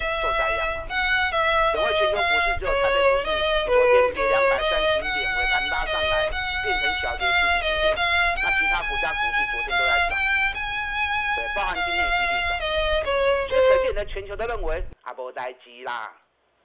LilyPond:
\new Staff \with { instrumentName = "violin" } { \time 4/4 \tempo 4 = 138 e''2 fis''4 e''4 | dis''4 f''4 cis''4. dis''8~ | dis''8 b'4 cis''4 dis''4 fis''8~ | fis''4. dis''4 fis''4.~ |
fis''8 f''4 dis''8. f''4 g''8.~ | g''16 gis''2 f''4 g''8.~ | g''16 gis''2~ gis''8. f''4~ | f''4 dis''4 cis''4 c''4 | }